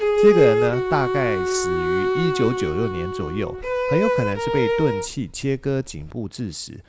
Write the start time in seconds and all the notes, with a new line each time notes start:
0.00 G#4
0.72 F#4
3.63 B4
4.34 A#4